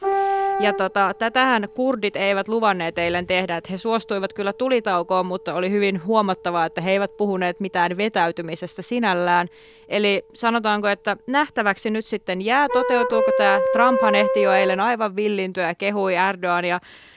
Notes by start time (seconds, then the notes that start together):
0.02 G4
0.86 A4
12.68 B4
13.10 C5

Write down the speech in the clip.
Ja tota, tätähän kurdit eivät luvanneet eilen tehdä, että he suostuivat kyllä tulitaukoon, mutta oli hyvin huomattavaa, että he eivät puhuneet mitään vetäytymisestä sinällään. Eli sanotaanko, että nähtäväksi nyt sitten jää, toteutuuko tämä. Trumphan ehti jo eilen aivan villintyä ja kehui Erdoğania